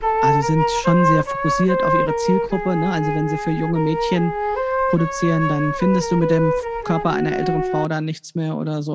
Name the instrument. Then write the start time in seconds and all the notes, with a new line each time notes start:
flute
0.02 A4
0.41 A#4
0.83 C5
1.25 C#5
1.67 C5
2.06 A#4
2.50 G#4
3.74 A#4
4.15 G#4
4.55 C5
4.97 C#5
5.79 B4
6.00 A#4
6.20 B4
6.62 A#4
6.83 G#4
7.04 F#4